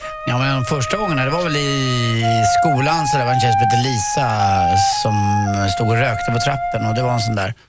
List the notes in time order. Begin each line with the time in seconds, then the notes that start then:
0.00 D#5
2.20 F5
2.73 G#5
3.27 G5
3.82 G#5
4.37 G5
4.91 G#5
5.45 F5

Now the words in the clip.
Ja, men de första gångerna, det var väl i skolan så det var en tjej som hette Lisa som stod och rökte på trappen och det var en sån där,